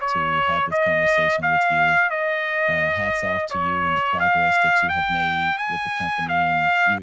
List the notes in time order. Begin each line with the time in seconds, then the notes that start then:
0.00 C#5
0.70 D#5
1.41 F5
2.10 D#5
3.50 C#5
4.19 F5
4.88 G5
5.58 G#5
6.28 F5